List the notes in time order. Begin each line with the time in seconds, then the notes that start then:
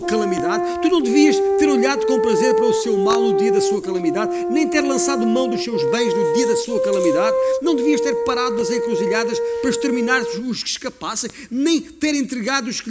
0.01 F4
0.99 G4
1.93 A4
2.84 G4
3.82 F4
5.70 A#4
6.68 C5
7.64 A#4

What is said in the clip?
calamidade, tu não devias ter olhado com prazer para o seu mal no dia da sua calamidade, nem ter lançado mão dos seus bens no dia da sua calamidade, não devias ter parado nas encruzilhadas para exterminar os que escapassem, nem ter entregado os que